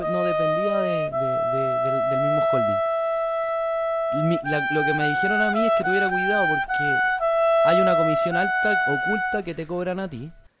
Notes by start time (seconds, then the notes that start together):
0.00 D#5
1.10 E5
4.43 G5
4.99 F#5
5.54 E5
5.82 F#5
6.10 G5
6.67 F#5
7.19 E5
8.30 F#5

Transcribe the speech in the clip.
no dependía de- de- de- del, mismo holding. Lo que me dijeron a mí es que tuviera cuidado porque hay una comisión alta oculta que te cobran a ti.